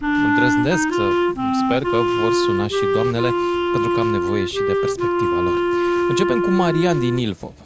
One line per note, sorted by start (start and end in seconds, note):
0.01 0.68 D4
0.68 0.90 D#4
0.90 1.34 F4
1.34 1.79 C4
1.81 2.69 F4
2.69 3.14 G4
3.15 4.50 F4
4.52 4.96 G4
4.96 7.22 F4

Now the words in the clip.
îndrăznesc să sper că vor suna și doamnele pentru că am nevoie și de perspectiva lor. Începem cu Marian din Ilfov.